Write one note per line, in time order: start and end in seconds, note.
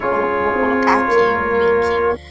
0.00 0.53 C#4
0.00 2.16 F4
0.00 1.08 G#4
0.00 2.17 C#5
0.53 1.07 C4
1.07 2.16 A#3
1.07 2.17 A#4